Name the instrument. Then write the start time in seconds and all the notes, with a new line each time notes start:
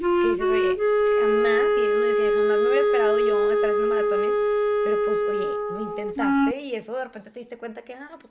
clarinet
0.00 F4
0.37 F#4
0.75 G#4
6.15 C#4